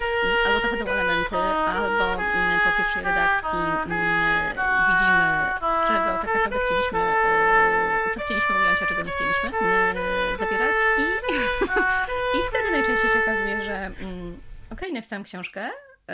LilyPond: \new Staff \with { instrumentName = "oboe" } { \time 4/4 \tempo 4 = 139 ais'2 b'4 dis'4 | ais'4 gis'2 g'4 | dis'4 gis'4. fis'4.~ | fis'4 e'4. a'8 b'4 |
a'2. d''4~ | d''4 cis''4 a'4 b'4 | a'2 b'4 fis'4 | b'4 a'2. | }